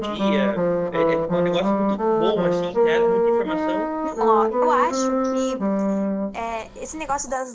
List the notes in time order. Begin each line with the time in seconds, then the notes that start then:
0.00 G#3
0.17 G3
0.54 F3
0.91 E3
1.28 F3
1.61 G3
1.97 A3
2.35 F3
2.74 A#3
3.44 D#4
4.15 A3
4.50 B3
4.89 C4
5.59 G3